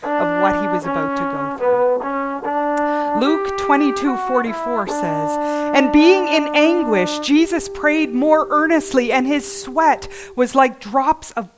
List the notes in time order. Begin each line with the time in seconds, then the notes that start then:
0.04 D4
0.83 C#4
1.59 B3
2.02 C#4
2.44 D4
3.24 G4
4.05 F#4
4.46 E4
4.89 D4
7.29 G4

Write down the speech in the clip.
of what he was about to go through. Luke 22 44 says, And being in anguish, Jesus prayed more earnestly, and his sweat was like drops of